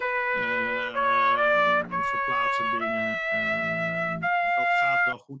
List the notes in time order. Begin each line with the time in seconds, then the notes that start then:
0.00 B4
0.94 C#5
1.36 D5
1.90 C#5
2.80 E5
4.21 F5